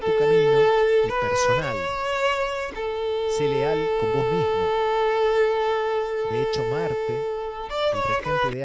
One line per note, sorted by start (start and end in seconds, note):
0.00 1.09 A4
1.09 1.62 B4
1.62 2.72 C#5
2.75 7.69 A4
7.69 7.94 D5
7.94 8.21 C#5
8.24 8.51 B4